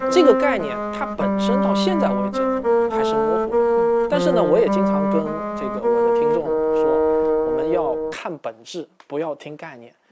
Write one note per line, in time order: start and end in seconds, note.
0.00 0.57 C4
0.57 1.15 G#3
1.18 2.31 G3
2.31 2.61 C4
2.63 2.89 A#3
2.89 3.47 A3
3.50 4.09 A#3
4.11 4.65 F3
4.65 5.23 G3
5.23 5.81 G#3
5.81 6.39 A#3
6.43 8.15 D#3